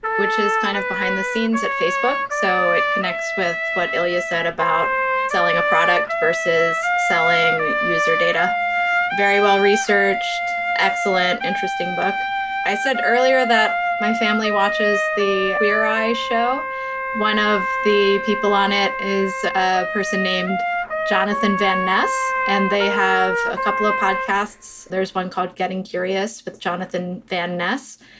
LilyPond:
\new Staff \with { instrumentName = "trumpet" } { \time 4/4 \tempo 4 = 79 a'4 b'4 cis''4 d''4 | e''2 c''4 d''4 | e''4 f''4 d''4 f''4 | g''4 f''2 g''4~ |
g''4 f''2 dis''4 | d''4 c''2.~ | c''2 dis''4 f''8 dis''8 | cis''4 c''4 ais'4 c''4 | }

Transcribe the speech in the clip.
which is kind of behind the scenes at Facebook. So it connects with what Ilya said about selling a product versus selling user data very well researched, excellent, interesting book. I said earlier that my family watches the Queer Eye show. One of the people on it is a person named Jonathan Van Ness, and they have a couple of podcasts. There's one called Getting Curious with Jonathan Van Ness.